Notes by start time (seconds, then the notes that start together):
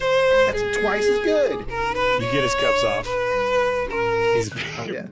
0.00 C5
0.52 G#4
1.69 A#4
1.94 B4
2.20 C#5
3.04 B4
3.90 A#4